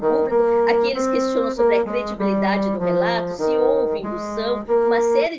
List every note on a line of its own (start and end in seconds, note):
0.00 0.29 D#3
0.29 0.91 A#3
0.94 1.56 C4
1.57 1.84 A#3
1.84 2.15 G#3
2.18 2.78 G3
2.78 3.37 F3
3.37 3.99 D#3
4.03 4.64 G#3
4.67 5.27 A#3